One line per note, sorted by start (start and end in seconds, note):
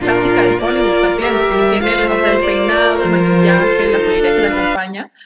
0.00 0.58 A#2
0.00 0.58 D4
0.00 0.61 F4
0.00 0.59 A#4
0.58 1.18 A#3
0.58 1.20 F4
0.58 1.81 A#4
0.58 1.19 D5
1.19 1.49 A3
1.19 1.77 G4
1.19 1.80 E5
1.50 1.79 G3
1.77 2.39 A3
1.77 4.76 F4
1.77 2.71 C5
1.77 2.07 F5
2.07 2.37 E5
2.39 2.99 A#3
2.39 2.96 D5
2.74 3.61 A#4
2.96 4.16 C5
3.04 3.59 F3
3.59 3.89 F4
3.59 4.51 A4
3.90 4.18 D#4
4.18 4.76 D4
4.18 4.76 F5
4.51 4.76 B4